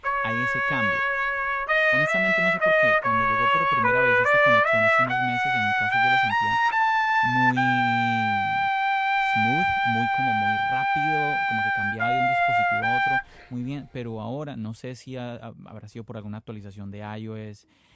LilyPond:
\new Staff \with { instrumentName = "trumpet" } { \time 4/4 \tempo 4 = 145 cis''1 | dis''4 e''4~ e''16 dis''4 cis''8.~ | cis''4~ cis''16 b'4 d''4 e''8.~ | e''16 fis''2 g''4 ais''8.~ |
ais''16 a''2 g''4.~ g''16~ | g''1~ | g''1~ | g''4 f''2 g''4 | }